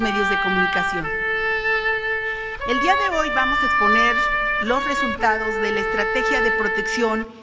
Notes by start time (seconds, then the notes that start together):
0.00 G4
1.03 A4
2.60 C#5
3.11 D5
4.66 C#5
5.19 A4